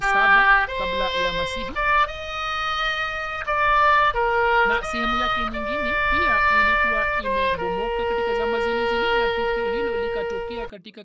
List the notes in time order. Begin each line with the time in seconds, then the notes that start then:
0.00 G4
0.67 C5
1.75 D5
2.07 D#5
3.46 D5
4.14 A#4
4.81 D#5
5.53 D5
7.23 C5
7.57 A#4